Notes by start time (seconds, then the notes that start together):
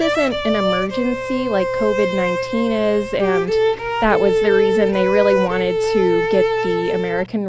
0.00 D5
0.15 E5
0.30 D5
0.89 C5
3.19 G4
3.47 A4
3.78 A#4
4.09 A4
4.92 B4
5.49 A4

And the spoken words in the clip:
isn't an emergency like COVID 19 is. And that was the reason they really wanted to get the American